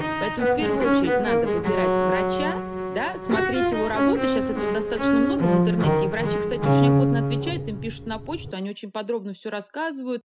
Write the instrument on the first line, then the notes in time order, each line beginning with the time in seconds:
double bass
0.00 D#4
0.39 B3
0.60 G#3
0.84 C#4
1.05 B3
1.24 A#3
1.45 G#3
1.64 F#3
3.34 F#4
3.53 F4
3.72 D#4
3.94 C#4
4.15 C4
4.56 G#3
4.97 C#4
5.40 F3
5.84 D#3
6.23 G#3
6.63 C#3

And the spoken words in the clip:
Поэтому в первую очередь надо выбирать врача, да, смотреть его работы. Сейчас этого достаточно много в интернете. И врачи, кстати, очень охотно отвечают, им пишут на почту, они очень подробно все рассказывают,